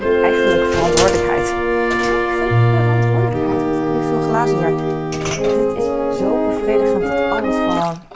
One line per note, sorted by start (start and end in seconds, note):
0.00 0.82 A3
0.00 0.84 C4
0.00 3.31 F4
0.00 0.82 C5
0.82 2.47 A#3
0.82 5.35 A#3
0.82 3.31 D5
2.49 3.31 A#2
3.31 5.36 D#3
3.31 5.37 G4
3.31 7.00 D#5
5.35 5.75 G#3
5.35 5.77 C4
5.35 7.80 G#4
5.75 6.16 A#3
5.75 6.18 C#4
6.17 6.58 C4
6.17 6.59 D#4
6.58 6.99 G#3
6.58 7.00 C4
7.00 7.40 C#4
7.00 7.41 F5
7.40 7.80 C4
7.40 7.80 D#4
7.40 7.80 D#5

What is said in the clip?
eigenlijk verantwoordelijkheid. Eigen verantwoordelijkheid, wat heb ik veel glazen hier. Dit is zo bevredigend dat alles gewoon.